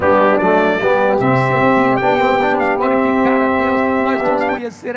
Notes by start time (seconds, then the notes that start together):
0.00 G3 B3 D4 G4
0.38 F#3 A3 D5
0.81 G3 B3 G4
1.20 C3 C4 E5
1.60 C4
1.96 B3 D4 G5
2.19 C4
2.41 D4
2.58 F5
2.79 C4 E5
4.20 B3 D4
4.40 F5
4.48 G5